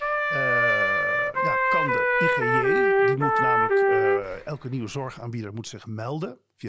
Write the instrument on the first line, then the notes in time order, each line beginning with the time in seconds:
trumpet
0.00 D5
1.35 C5
1.87 B4
2.41 A4
2.63 G4
3.21 A4
3.70 G4